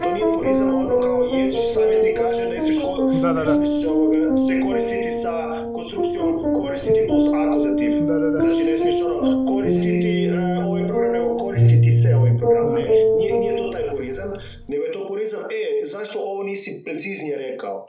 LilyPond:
\new Staff \with { instrumentName = "tuba" } { \time 4/4 \tempo 4 = 140 f'8 e'8 c'4 b4 c'8 ais8 | a4 ais4 dis'8 cis'8 c'4 | d'4 dis'4 c'4 ais4~ | ais2 f'8 e'8 d'8 cis'8 |
a8 d'2. e'8~ | e'8 f'4 c'4 f4.~ | f4. ais4. ais,4~ | ais,4 ais4 a4 ais4 | }